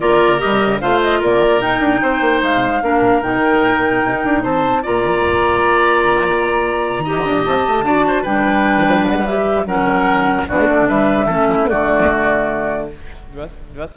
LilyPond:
<<
  \new Staff \with { instrumentName = "flute" } { \time 4/4 \tempo 4 = 149 d''4 dis''4 f''8 dis''8 d''4 | g''2 f''2 | g''2. a''4 | ais''1~ |
ais''2~ ais''8 a''4.~ | a''8 g''2 fis''8 e''4 | fis''2 d''4 e''4~ | e''4 d''2. | }
  \new Staff \with { instrumentName = "oboe" } { \time 4/4 ais'2 c''4 ais'4~ | ais'4 c''2 ais'4~ | ais'2. c''4 | d''1~ |
d''4. dis''2 d''8 | c''8 b'2.~ b'8 | ais'2 fis'4 b'4 | a'8 e'8 fis'2. | }
  \new Staff \with { instrumentName = "clarinet" } { \time 4/4 f'4 g'4 f'2 | dis'2. d'4 | dis'1 | f'1~ |
f'4. g'2 fis'8~ | fis'8 d'2~ d'8 g'4 | cis'2 d'2 | cis'4 a2. | }
  \new Staff \with { instrumentName = "bassoon" } { \time 4/4 ais4 g4 a4 ais4 | dis'8 d'8 c'8 ais8 gis4 ais4 | dis2 dis'8 d'8 c'4 | ais1~ |
ais4. dis'8 d'8 c'8 a8 d'8~ | d'8 g2.~ g8 | fis2 b8 a8 g4 | a4 d2. | }
>>